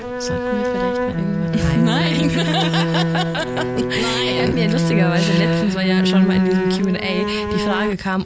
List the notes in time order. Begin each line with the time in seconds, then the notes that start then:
0.00 B3
1.12 E3
3.39 B2
4.53 E3
5.66 F#3
6.79 G#3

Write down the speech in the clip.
Sollten wir vielleicht mal irgendwann. Nein. Nein. Nein. Ich hatte mir lustigerweise letztens, weil ja schon mal in diesem QA die Frage kam,